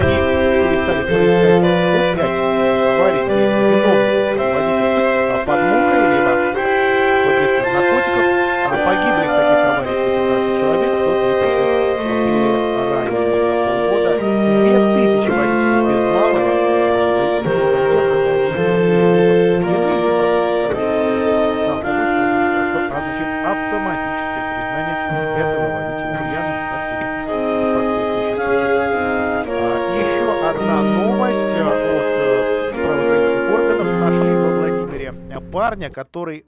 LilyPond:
<<
  \new Staff \with { instrumentName = "clarinet" } { \time 4/4 \tempo 4 = 55 c''4. d''8 e''4 d''4 | e''4 f''4 g''4 a''4 | g''8 f''8 dis''2. | d''4 dis''4 f''8 dis''8 d''4 |
c''2 d''4 dis''4 | f''4 g''2.~ | g''4 dis''4 f''4 cis''4 | dis''8 cis''8 c''4 ais'4 gis'4 | }
  \new Staff \with { instrumentName = "violin" } { \time 4/4 g'4 a'8 b'8 c''4 b'4 | c''4 b'4 c''2 | d''4 c''2. | ais'2 c''4. ais'8~ |
ais'4 a'4 ais'4 a'4 | ais'1~ | ais'4 gis'2 ais'4~ | ais'4 gis'4 f'2 | }
  \new Staff \with { instrumentName = "horn" } { \time 4/4 e'4 f'4 g'2~ | g'4 f'4 g'4 f'4 | d'4 g'2 f'4~ | f'4 g'4 f'2 |
g'4 f'2 dis'4 | f'4 dis'2.~ | dis'2 cis'8 dis'8 f'4 | dis'2 cis'4 c'4 | }
  \new Staff \with { instrumentName = "double bass" } { \time 4/4 c'4 f4 c'4 g4 | c'4 d'4 e'4 f'4 | b4 c'4. ais8 a4 | ais4 g4 a4 ais4 |
dis4 f4 ais4 c'4 | d'4 dis'2 dis4 | dis'4 c'4 cis'8 c'8 ais8 gis8 | g4 gis4 ais4 f4 | }
>>